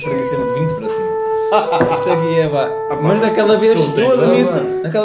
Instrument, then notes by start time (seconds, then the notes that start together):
horn
0.02 B4
0.82 A4
1.63 B4
2.44 A4
4.08 G4
4.47 F#4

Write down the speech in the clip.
perdi sempre 20 para cima. Isto aqui é vá. Mas daquela vez, eu tens admito, razão. naquela